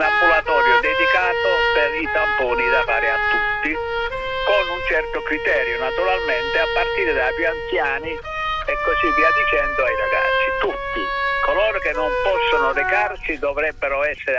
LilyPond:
\new Staff \with { instrumentName = "oboe" } { \time 4/4 \tempo 4 = 146 gis'4 ais'4 c''4 ais'4~ | ais'4 gis'4 ais'4 gis'4~ | gis'4 ais'4 c''2 | ais'1~ |
ais'1 | dis''4 d''2. | c''2 cis''2~ | cis''4 b'4 ais'4 fis'4 | }